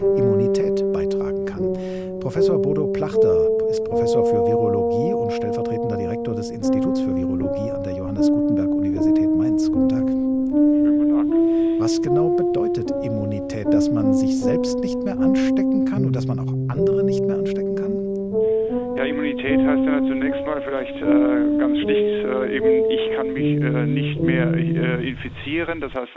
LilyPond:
\new Staff \with { instrumentName = "tuba" } { \time 4/4 \tempo 4 = 77 g2 fis4 g4 | a4 ais2.~ | ais8 c'4 cis'4 d'4 dis'8~ | dis'8 c'4 d'4 e'4 f'8~ |
f'8 cis'4 d'8 c'8 b4 c'8~ | c'8 c4 g2 a8 | b4 c'4 cis'4 d'4 | gis4 a4 d4 e4 | }